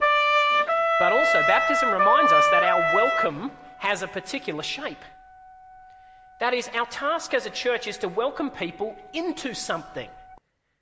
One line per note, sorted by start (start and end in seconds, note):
0.00 0.66 D5
0.67 1.98 E5
1.98 2.63 D5
2.64 3.30 E5
3.30 10.38 F#5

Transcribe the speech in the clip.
But also, baptism reminds us that our welcome has a particular shape. That is, our task as a church is to welcome people into something.